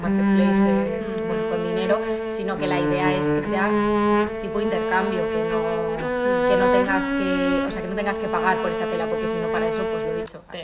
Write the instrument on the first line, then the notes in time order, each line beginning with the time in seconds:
cello
0.03 G3
0.86 A3
2.57 D3
3.45 G#3
4.27 A3
6.01 B3
6.86 C#4
7.69 A3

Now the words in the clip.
marketplace eh, bueno, con dinero, sino que la idea es que sea tipo intercambio, que no, que no tengas que, o sea, que no tengas que pagar por esa tela, porque si no para eso, pues lo dicho,